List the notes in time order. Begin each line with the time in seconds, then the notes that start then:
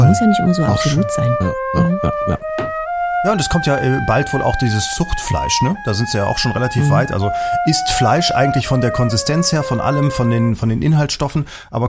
0.00 F5
0.45 D#5
0.96 D5
1.43 C5
1.89 D5
2.40 D#5
2.85 F5
3.34 G5
5.00 G#5
5.24 A#5
5.73 G#5
7.18 F5
7.66 F#5
8.13 F5
8.63 D#5
9.09 C#5
9.59 C5